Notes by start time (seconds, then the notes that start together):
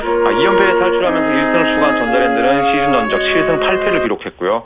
0.00 A#3 F4 A#4 C#5
1.01 C4 D#4 G#4 D#5
2.04 C#4 G#4 F5
2.57 C#5
3.07 G#3 F#4 D#5
3.59 C5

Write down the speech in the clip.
2연패에 아, 탈출하면서 1승을 추가한 전자랜드는 시즌 전적 7승 8패를 기록했고요.